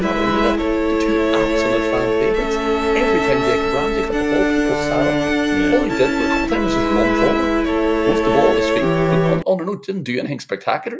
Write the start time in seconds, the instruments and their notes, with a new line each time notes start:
0.00 cello G#3, viola E4, violin B4 E5
0.57 cello A3, violin A4 C#5
2.33 viola C#4, violin E5
4.12 viola D4, cello D4, violin F#5
4.69 cello D3
5.28 cello D4
5.88 cello C#4, viola E4, violin A5
6.49 cello G#3, violin B4 E5
7.64 cello A3, violin A4 C#5
8.80 cello E3, violin G4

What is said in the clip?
Not only that, they're two absolute fan favourites. Every time Jacob Ramsey got the ball, people sat up. Yeah. All he did a couple of times was just run forward with the ball at his feet, but on, on a note, didn't do anything spectacular.